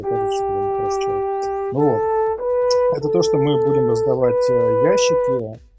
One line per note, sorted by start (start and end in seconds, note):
0.02 1.78 G4
1.78 2.38 A4
2.38 2.98 B4
3.01 4.20 A4
4.20 5.39 B4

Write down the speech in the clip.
окажется, что я не хороший человек. Ну вот. Это то, что мы будем раздавать э, ящики